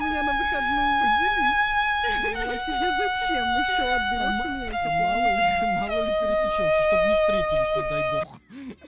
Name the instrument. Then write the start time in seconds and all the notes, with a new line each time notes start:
violin
0.00 G#5
2.34 F#5
4.72 F5
5.88 D#5